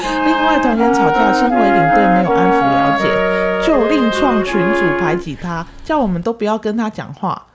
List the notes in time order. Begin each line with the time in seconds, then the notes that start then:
0.00 G#3 D#4 C5 G#5
0.73 A#3 C#4 A#4 F#5
1.12 C4 D#4
1.49 C#4 F4 G#4 F5
1.85 C4 D#4
2.23 A#3 C#4 C#5 F#5
2.61 G#3 F5
2.97 F#3 A#4 D#5
3.71 G#3 G#4 C5
4.12 F#4
4.43 C#3 G#4 C#5
4.49 F4